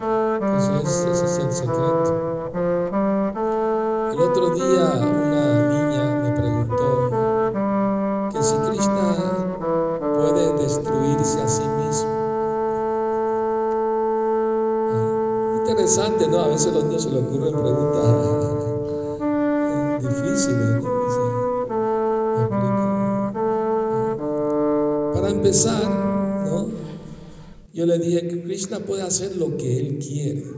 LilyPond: \new Staff \with { instrumentName = "bassoon" } { \time 4/4 \tempo 4 = 72 a8 g8 f4 e4 f8 g8 | a4 b8 c'8 d'2 | b8 a8 g4 a8 g8 fis8 e8 | d4 a2.~ |
a1~ | a4 d2 d'4 | cis'4 b4 a4 g4 | a4 d2 g4 | }